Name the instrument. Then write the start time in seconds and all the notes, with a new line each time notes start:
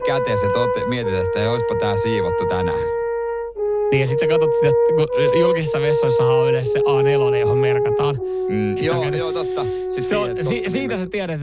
horn
0.00 B4
1.02 A#4
3.55 G#4
4.07 A#4
5.08 B4
5.63 A#4
6.61 G#4
8.17 F#4